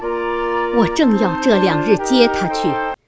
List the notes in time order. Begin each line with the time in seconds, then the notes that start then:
0.00 A#3 F4 D5 A#5
1.00 C4 D#4 C5 A5
1.51 D4 F4
1.96 D#4 G4 A#4 G5
2.48 A4 C5